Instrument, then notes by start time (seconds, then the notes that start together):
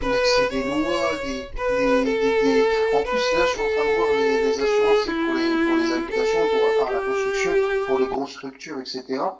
violin
0.02 B4
0.50 C#5
1.57 B4
2.05 A4
3.04 B4
3.56 A4
4.59 G#4
5.07 E4
6.10 A4
6.88 G4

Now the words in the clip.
C'est des lois, des, des, des, des- En plus, là, je suis en train de voir les, les assurances, c'est pour les, pour les habitations, pour, enfin, la construction, pour les grosses structures, etc.